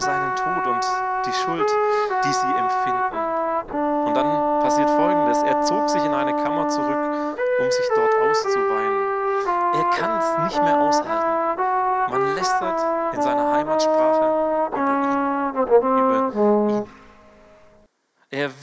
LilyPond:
\new Staff \with { instrumentName = "trombone" } { \time 4/4 \tempo 4 = 114 fis'2. gis'4 | fis'2 e'4 d'4~ | d'1~ | d'2 b'4 a'4 |
g'2 f'4 e'4 | d'4 e'4 fis'4 g'8 fis'8 | e'4 d'4 dis'2 | cis'4. c'16 ais16 c'4 gis4 | }